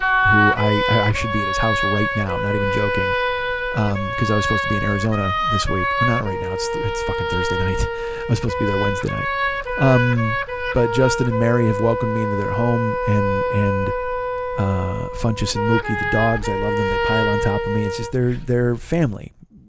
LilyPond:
\new Staff \with { instrumentName = "oboe" } { \time 4/4 \tempo 4 = 106 fis'4 b'4 cis''2 | b'2. cis''4~ | cis''4 dis''4 cis''4 ais'4~ | ais'2. b'4 |
cis''4 b'4 cis''8 b'8 ais'4 | b'1~ | b'2.~ b'8 ais'8 | gis'4 ais'2. | }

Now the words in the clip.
who I, I should be at his house right now, not even joking, because um, I was supposed to be in Arizona this week. Or not right now. It's it's fucking Thursday night. I was supposed to be there Wednesday night. Um, but Justin and Mary have welcomed me into their home, and and uh, Funchess and Mookie, the dogs, I love them. They pile on top of me. It's just their their family